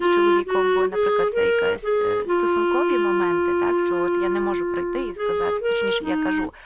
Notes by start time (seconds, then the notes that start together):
0.00 F4
0.45 F#4
0.90 G#4
1.32 A#4
1.82 G#4
2.25 F4
5.16 G#4
5.61 A#4
6.01 D#4